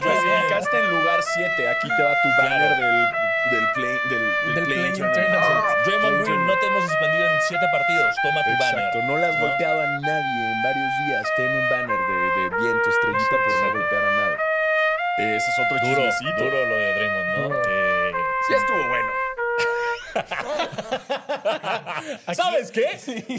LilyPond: \new Staff \with { instrumentName = "trumpet" } { \time 4/4 \tempo 4 = 96 c''4 d''4 e''4 f''4 | g''8 f''8 e''4 d''2 | dis''4 d''4 c''4 dis''4 | f''4 g''4 f''2 |
g''2 dis''4 c''4 | ais'4 c''4 d''4 dis''4 | f''2 dis''2 | d''4 c''2 ais'4 | }